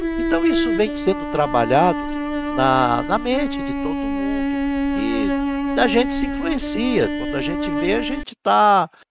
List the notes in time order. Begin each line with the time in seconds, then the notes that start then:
0.00 E4
0.84 D4
3.30 C#4
6.60 D4